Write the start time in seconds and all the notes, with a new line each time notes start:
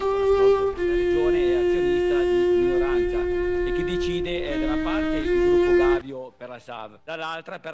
0.00 G4
0.77 F4
4.49 D#4
5.24 F4